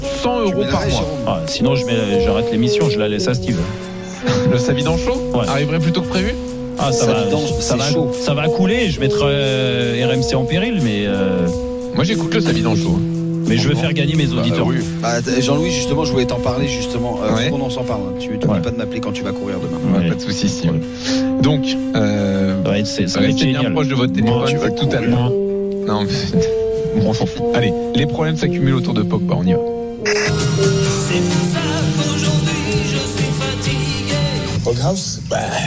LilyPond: \new Staff \with { instrumentName = "tuba" } { \time 4/4 \tempo 4 = 57 cis'4. b8 ais8 gis8 fis4 | b2~ b8 ais4 b8 | ais8 gis4 ais4 b4 e8~ | e2~ e8 b4.~ |
b1 | c'4 cis'4 c'4 ais4 | g4 a4 ais4 f4 | ais8 gis8 g8 f8 dis4 gis4 | }